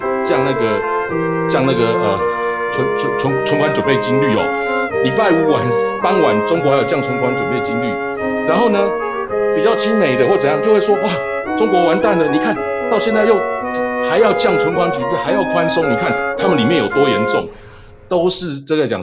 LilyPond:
<<
  \new Staff \with { instrumentName = "trumpet" } { \time 4/4 \tempo 4 = 110 c''1 | d''2 dis''4 c''4 | f''4 dis''4 cis''4 c''4 | f''2. dis''4 |
cis''4 dis''2. | e''4 fis''4 gis''4 e''4~ | e''4 dis''4 f''4 fis''8 ais''8 | gis''4 f''4 fis''4 f''4 | }
  \new Staff \with { instrumentName = "horn" } { \time 4/4 g'4 a'4 ais'4 a'4 | ais'2. gis'4~ | gis'4 ais'2 gis'4~ | gis'1 |
ais'4 c''2. | cis''4 b'2 cis''4~ | cis''4 b'2 cis''4 | dis''4 cis''2 c''4 | }
  \new Staff \with { instrumentName = "trombone" } { \time 4/4 e'4. f'8 g'4 f'4~ | f'2 dis'2 | cis'8 c'8 ais2 dis'4 | cis'2. dis'4~ |
dis'8 gis'16 g'16 gis'2.~ | gis'4 fis'4 e'8 fis'8 gis'4 | fis'2 gis'4 fis'8 f'8 | dis'4 gis'4 cis'4 f'4 | }
  \new Staff \with { instrumentName = "tuba" } { \time 4/4 c'8 b8 a4 e4 f4 | ais4 gis4 g4 gis4 | cis'4 g2 gis4 | cis2 cis'4 c'4 |
ais4 gis2. | cis'4 dis'4 e'8 dis'8 cis'8 b8 | ais4 b4 ais8 gis8 ais4 | c'4 cis'4 ais4 gis4 | }
>>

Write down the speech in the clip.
降那个降那个呃。存存存存款准备金率哦，礼拜五晚傍晚，中国还有降存款准备金率，然后呢，比较亲美的或怎样，就会说哇，中国完蛋了！你看到现在又还要降存款举率，还要宽松，你看他们里面有多严重，都是这个讲。